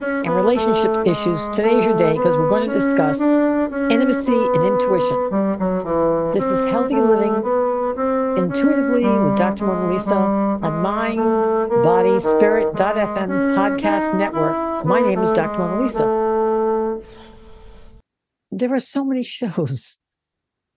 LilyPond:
\new Staff \with { instrumentName = "bassoon" } { \time 4/4 \tempo 4 = 113 cis'8 b8 a4 gis4 a4 | b4 cis'4 d'4 cis'4 | b2 g8 fis8 e4 | c'4 a4 b4 c'4 |
cis'4 g4 gis4 g4 | gis4 a4 ais4 dis4 | gis4 cis'4 dis'4 e'4 | b8 a8 gis4 a2 | }